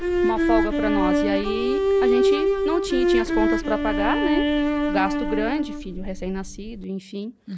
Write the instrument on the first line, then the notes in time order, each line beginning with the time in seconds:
viola
0.00 F4
0.36 E4
0.70 D4
1.43 G4
2.89 F4
3.28 E4
3.63 D4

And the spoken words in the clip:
uma folga para nós. E aí a gente não tinha, tinha as contas para pagar, né? Gasto grande, filho recém-nascido, enfim.